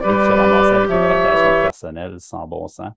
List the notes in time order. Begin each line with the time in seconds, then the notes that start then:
0.00 G3 G4 B4 D5
0.88 F3 C#5 E5
1.29 E3